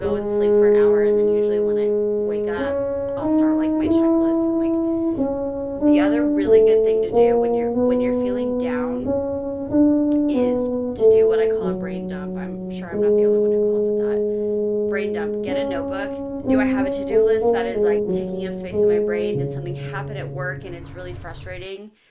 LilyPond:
\new Staff \with { instrumentName = "tuba" } { \time 4/4 \tempo 4 = 93 gis1 | cis'4 dis'4 e'2 | cis'4 d'4 a4 ais4 | b2 cis'4 d'4 |
b4 a4 fis2 | gis1 | cis'4. c'8 cis'8 a8 ais8 gis8 | fis4 gis4 cis2 | }